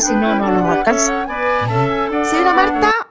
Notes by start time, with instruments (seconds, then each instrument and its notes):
0.00 bassoon B3, clarinet D4, oboe B4, flute G5
0.21 bassoon C#4, clarinet E4
0.41 bassoon D4, clarinet F#4, oboe A4, flute F#5
0.63 clarinet G4, oboe B4
0.84 bassoon C#4, clarinet A4, oboe C#5, flute E5
1.07 flute F#5
1.25 bassoon B3, clarinet B4, oboe D5, flute G#5
1.66 bassoon C#4, clarinet A4, oboe E5, flute A5
1.89 flute G#5
2.09 bassoon D4, oboe D5, flute F#5
2.33 bassoon C#4
2.51 bassoon B3, clarinet D4
2.73 bassoon A3, oboe C#5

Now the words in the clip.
si no, no nos alcanza. Señora Marta,